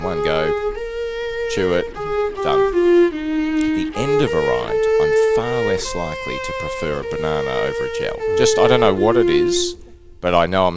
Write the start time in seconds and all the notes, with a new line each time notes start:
0.00 G#4
0.75 A#4
1.94 G#4
2.36 G4
2.73 F4
3.11 D#4
3.93 G#4
4.26 A#4
4.68 A4
5.43 A#4
5.84 C5
7.02 A#4
8.19 A4
8.95 F4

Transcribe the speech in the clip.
one go, chew it, mm-hmm. done. At the end of a ride, I'm far less likely to prefer a banana over a gel. Mm. Just I don't know what it is, but I know I'm